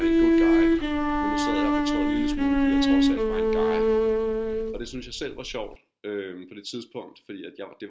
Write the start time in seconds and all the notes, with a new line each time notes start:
0.00 E4
0.80 D4
2.36 C#4
3.16 A3